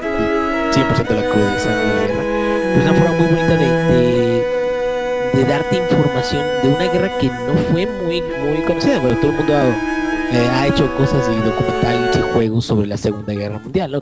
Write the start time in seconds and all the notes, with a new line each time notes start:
0.00 C#4 E4 G#4 E5
0.52 A#4
1.03 B3 D#4 B4 F#5
1.59 A3
2.08 G#3 E4 G#5
2.62 F#3
3.09 E3
4.15 B3 D#4 F#5
8.27 E4 G#5
9.33 D#4
10.34 C#4 C#5
10.85 B3
11.37 A3 F#4 F#5